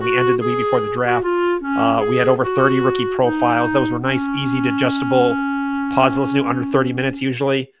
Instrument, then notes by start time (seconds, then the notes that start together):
clarinet
0.00 F#4
0.38 G#4
1.04 F#4
1.22 F4
1.60 C#4
1.97 G#4
2.41 F#4
3.21 D#4
4.00 C#4